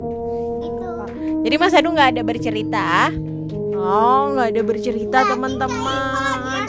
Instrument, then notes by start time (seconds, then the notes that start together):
tuba
0.00 A#3
1.16 D#4
2.35 D#3
3.50 G#3
5.89 C#4